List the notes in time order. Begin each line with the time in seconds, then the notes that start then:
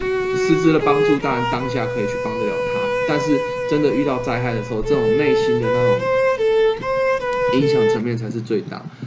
0.00 F#4
0.80 G#4
1.20 A#4
1.59 B4
4.84 A4
5.61 B4
5.99 C5
6.37 A4
6.81 C5
7.20 B4
7.60 A4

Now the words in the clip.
实质的帮助当然当下可以去帮得了他，但是真的遇到灾害的时候，这种内心的那种影响层面才是最大。